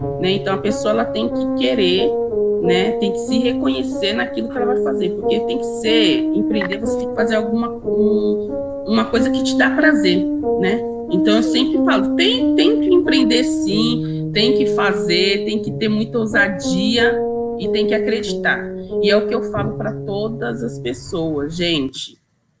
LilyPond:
\new Staff \with { instrumentName = "tuba" } { \time 4/4 \tempo 4 = 92 cis4 cis'4 c'4 ais8 gis8 | ais4 c'4 cis'4 gis4 | ais4 dis'4 cis'8 b8 ais4 | gis4 cis'4 c'4 d'4 |
ais4 dis'4 c'4 d'4 | dis'4 dis4 gis2 | cis4 cis'8 c'8 ais4 gis4 | fis4 gis4 cis2 | }